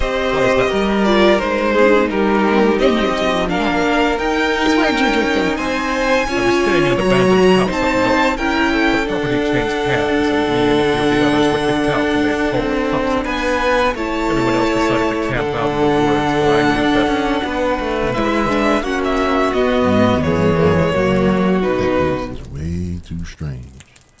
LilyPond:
<<
  \new Staff \with { instrumentName = "violin" } { \time 4/4 \tempo 4 = 86 dis''4. d''8 c''4 ais'4 | dis''4 f''4 g''2 | gis''2 ais''4 a''4 | g''4 fis''2.~ |
fis''2. gis''4 | a''2 fis''2~ | fis''2 e''4 fis''16 e''8. | dis''4 cis''2 b'4 | }
  \new Staff \with { instrumentName = "violin" } { \time 4/4 c''4 ais'4. gis'8 g'4~ | g'4 ais'2. | c''4 cis''2 c''4 | ais'8 a'2.~ a'8~ |
a'2. b'4 | cis''2 a'2~ | a'4 b'2 fis'4~ | fis'4 gis'4 fis'2 | }
  \new Staff \with { instrumentName = "viola" } { \time 4/4 g'4. f'8 dis'2~ | dis'4 d'4 dis'2~ | dis'4 f'4 fis'4 dis'4 | e'4 d'2.~ |
d'1 | e'2 d'2~ | d'2 e'8 d'8 cis'4 | b4. ais16 gis16 ais4 dis'4 | }
  \new Staff \with { instrumentName = "cello" } { \time 4/4 c'4 g4 gis4 g4 | c'4 ais4 dis'4 cis'4 | c'4 cis'4 fis4 c'4 | cis'4 d'2 d4~ |
d4 d'4 c'4 b4 | a2 d2 | d'8 cis'8 b8 a8 gis4 ais4 | b4 e4 fis4 b,4 | }
>>